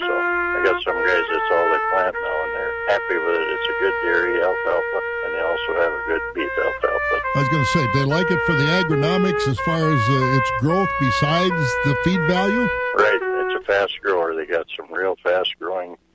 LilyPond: \new Staff \with { instrumentName = "trumpet" } { \time 4/4 \tempo 4 = 141 f'2 ais'4 a'4~ | a'4 ais'2.~ | ais'1~ | ais'2. c''4 |
d''4 c''2 ais'4~ | ais'4 gis'4. c''8 cis''4 | c''4 cis''2 b'4~ | b'8 ais'8 b'4. ais'8 fis'4 | }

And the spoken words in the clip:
So I got some guys that's all they plant now, and they're happy with it. It's a good dairy alfalfa, and they also have a good beef alfalfa. I was going to say, they like it for the agronomics as far as uh, its growth besides the feed value? Right. It's a fast grower. They got some real fast growing,